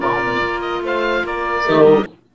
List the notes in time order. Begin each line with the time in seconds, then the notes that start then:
0.00 A#2 F4 A#4 D5
0.42 A#3
0.60 D#5
0.82 A3 C5 F5
1.23 A#3 A#4 D5
1.64 A3 G4
1.83 G3 D#5